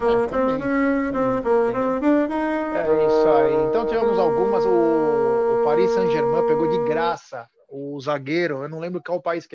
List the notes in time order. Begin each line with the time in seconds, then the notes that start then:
0.00 A#3
0.32 C4
0.58 C#4
1.13 C4
1.44 A#3
1.72 C4
2.00 D4
2.29 D#4
2.84 D#3
3.98 A#3